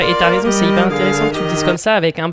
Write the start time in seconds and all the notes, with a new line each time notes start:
0.00 A#3 F4 A#4 D5
0.43 G3 G4 D#5
0.88 D3 G#4 F5
1.32 D#3 G4 D#5